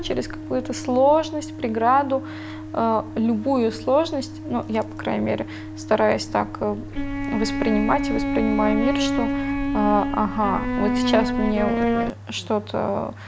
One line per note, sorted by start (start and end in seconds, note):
0.00 6.92 D#4
6.94 10.41 C#4
10.41 11.55 B3
11.55 12.10 A#3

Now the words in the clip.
через какую-то сложность, преграду, э, любую сложность, ну, я, по крайней мере, стараюсь так э, воспринимать и воспринимаю мир, что ага, вот сейчас мне что-то